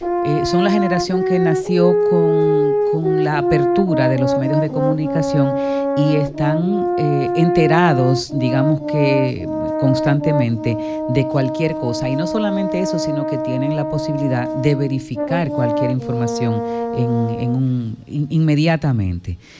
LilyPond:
\new Staff \with { instrumentName = "horn" } { \time 4/4 \tempo 4 = 109 f'2 fis'4 gis'4~ | gis'4. fis'8 f'4 dis'8 cis'8 | dis'8 c'8 cis'2~ cis'8 dis'8 | f'2. dis'4 |
d'4 dis'4. d'8 dis'4~ | dis'1~ | dis'2.~ dis'8 d'16 c'16 | d'4 ais2. | }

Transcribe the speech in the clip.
eh, son la generación que nació con, con la apertura de los medios de comunicación y están eh, enterados, digamos que constantemente, de cualquier cosa. Y no solamente eso, sino que tienen la posibilidad de verificar cualquier información en, en un, in- inmediatamente.